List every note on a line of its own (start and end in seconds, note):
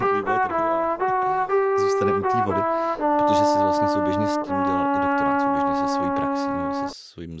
0.00 0.23 G4
0.26 0.50 F#4
0.50 0.99 E4
0.99 1.49 F#4
1.49 2.22 G4
2.22 2.47 F#4
2.50 2.98 E4
2.98 4.46 D4
4.46 6.93 C#4